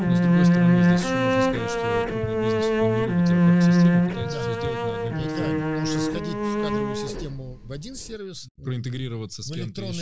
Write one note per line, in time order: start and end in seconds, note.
0.00 1.02 F3
1.02 1.53 C4
1.56 2.07 A#3
2.09 3.08 A3
3.08 4.10 F3
4.12 5.10 A#3
5.10 6.12 D#3
6.12 7.14 G#3